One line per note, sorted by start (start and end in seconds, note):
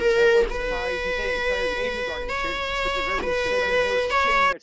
0.00 0.45 A#4
0.50 2.29 B4
2.29 3.19 C#5
3.22 4.10 B4
4.10 4.53 C#5